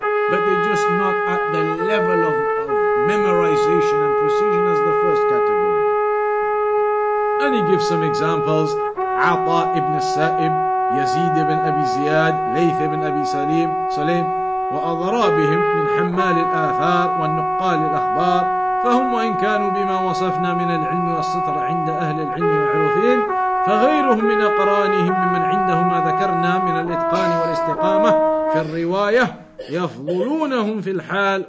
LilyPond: \new Staff \with { instrumentName = "trombone" } { \time 4/4 \tempo 4 = 67 gis'2 a'4 gis'4~ | gis'1~ | gis'2 fis'2~ | fis'1~ |
fis'4 gis'4 fis'2~ | fis'1~ | fis'4 gis'4 fis'4 gis'4 | fis'2 e'4 dis'4 | }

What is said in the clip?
but they're just not at the level of, of memorization and precision as the first category. And he gives some examples. عطاء ibn السائب يزيد بن أبي زياد ليث بن أبي سليم سليم وأضرابهم من حمال الآثار والنقال الأخبار فهم وإن كانوا بما وصفنا من العلم والستر عند أهل العلم معروفين فغيرهم من أقرانهم ممن عنده ما ذكرنا من الإتقان والاستقامة في الرواية يفضلونهم في الحال